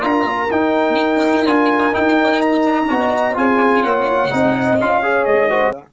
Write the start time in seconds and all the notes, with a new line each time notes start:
0.00 D4 F4 A#4 A#5
0.23 A#3
0.50 D#4 G5
1.45 D4 F4 G#5
1.93 D#4 G5
2.40 A#5
2.89 B3 F#4 D#5
3.34 C4 F4 G#4 G#5
3.83 A#3 C#5 F#5
4.30 C4 D#4 D#5
4.80 C#4 F4 F5
5.02 G#4 C#5
5.24 G#3 D#5
5.49 F#4 C5